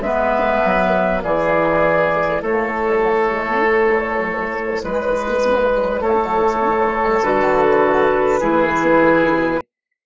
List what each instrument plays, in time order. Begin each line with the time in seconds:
0.00 bassoon G#3, clarinet B3, oboe B4, flute E5
0.65 bassoon F#3
1.22 bassoon E3, clarinet E4, oboe G#4, flute D5
2.42 bassoon A3, oboe A4, flute C#5
4.83 bassoon G#3, flute B4, oboe B4
6.00 bassoon A3, oboe A4, flute C#5
7.21 bassoon D3, clarinet F#4, flute B4
8.39 bassoon E3, clarinet E4, oboe G#4